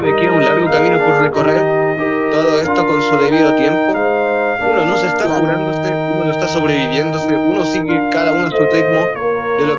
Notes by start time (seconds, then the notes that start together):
0.00 G3 D#4 A#4 D#5
0.65 A#3 G#4 F5
0.98 D4
1.31 D#3 D#4 G4 D#5
1.96 D#4 G4 A#4
2.63 D4 F4 F5
3.29 D#4 G5
3.93 G#3 C5 F5
4.58 A#3 D4 A#4
5.24 D#3 D#4 G5
7.20 D#4
7.85 D4 F4 F5
8.49 A3 C5 D#5
9.15 A#3 A#4 C#5